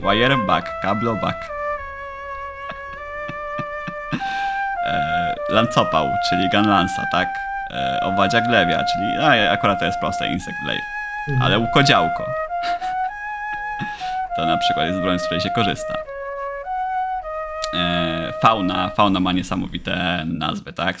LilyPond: \new Staff \with { instrumentName = "flute" } { \time 4/4 \tempo 4 = 101 c''4 e''4. d''8 cis''4~ | cis''4 d''2 g''4 | f''4 d''8 dis''8 f''4 g''4~ | g''4 f''2.~ |
f''4. gis''2 f''8~ | f''8 dis''8 f''8 fis''8 gis''4. fis''8 | f''4 dis''4 f''8 dis''8 cis''4 | fis''4 dis''2. | }